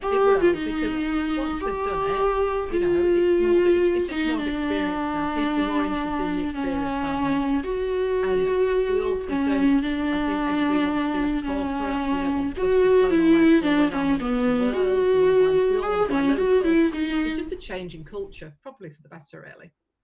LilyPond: \new Staff \with { instrumentName = "viola" } { \time 4/4 \tempo 4 = 110 g'8. f'16 dis'2 g'4~ | g'4 f'2~ f'8 dis'8 | d'1 | cis'2 fis'2~ |
fis'4 cis'4 d'2~ | d'4 cis'2 fis'4 | e'4 d'8 cis'8 b4 fis'4~ | fis'4 gis'8 cis'8 fis'8 e'8 dis'4 | }